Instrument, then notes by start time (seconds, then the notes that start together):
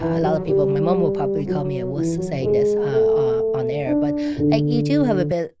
tuba
0.00 E3
0.22 F#3
0.48 G3
1.47 F#3
1.95 E3
2.16 F#3
2.43 G#3
2.90 A3
3.86 D4
4.37 D3